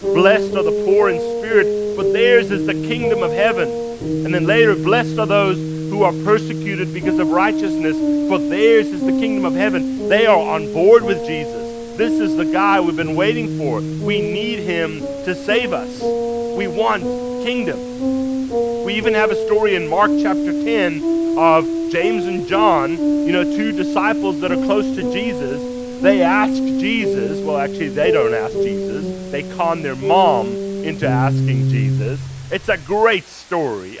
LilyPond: \new Staff \with { instrumentName = "tuba" } { \time 4/4 \tempo 4 = 60 g8 gis8 ais8 gis8 g8 dis8 ais4 | dis2. dis'4 | d'4 c'4 gis4 ais4 | dis'4 dis4 gis4 cis'8 b8 |
ais4 b4 c'8 ais8 a4 | d'4 e'4 f'8 e'8 d'4~ | d'8 c'8 b4 c'4 g4 | a8 g8 fis4 g4 c4 | }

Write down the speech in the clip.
Blessed are the poor in spirit, for theirs is the kingdom of heaven. And then later, blessed are those who are persecuted because of righteousness, for theirs is the kingdom of heaven. They are on board with Jesus. This is the guy we've been waiting for. We need him to save us. We want kingdom. We even have a story in Mark chapter 10 of James and John, you know, two disciples that are close to Jesus. They ask Jesus, well, actually, they don't ask Jesus. They con their mom into asking Jesus. It's a great story.